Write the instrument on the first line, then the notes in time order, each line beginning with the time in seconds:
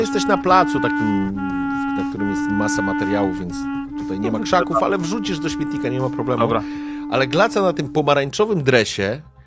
clarinet
0.00 C#4
0.45 D4
1.32 C#4
2.15 D4
3.45 C#4
3.86 D4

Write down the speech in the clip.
jesteś na placu takim, na którym jest masa materiału, więc tutaj nie ma krzaków, ale wrzucisz do śmietnika, nie ma problemu. Dobra. ale Glaca na tym pomarańczowym dresie